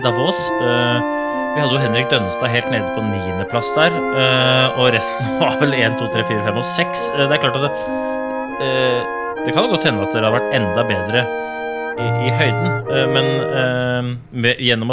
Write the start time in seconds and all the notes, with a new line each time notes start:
0.00 F4 C5 A5
0.46 E4
0.88 D4 D5
1.32 C4
1.73 A#3 G5
2.59 C4 E4 C5
3.05 C#4 A#4
3.47 F4 G#4 F5
3.94 C4
4.36 A#3 C#5 G5
5.22 C4 E4 C5
5.68 G#5
6.10 F3 F4
6.76 C#5
6.97 A#3
7.61 D#4 C5
7.86 C4
8.49 C#4 F4 A#4
9.35 D#4 G5
10.23 G#3 C5 G#5
11.08 A#3 A#4 G5
11.94 A#2 D4 F5
12.41 G#4
12.82 D#3 A#3 G4 D#5